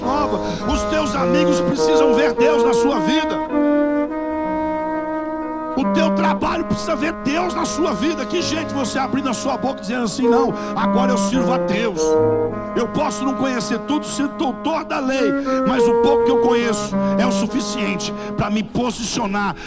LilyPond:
\new Staff \with { instrumentName = "bassoon" } { \time 4/4 \tempo 4 = 103 gis,4 gis4 f4 dis4 | ais4 dis'4 d'4 dis'4~ | dis'2 g4 gis4~ | gis1~ |
gis4. ais8 gis8 g4 f8~ | f8 dis4 gis2~ gis8~ | gis2 cis'8 c'8 ais4~ | ais8 gis8 g4 gis2 | }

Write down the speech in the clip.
novas. Os teus amigos precisam ver Deus na sua vida. O teu trabalho precisa ver Deus na sua vida. Que jeito você abrir a sua boca dizendo assim: não, agora eu sirvo a Deus. Eu posso não conhecer tudo, ser doutor da lei, mas o pouco que eu conheço é o suficiente para me posicionar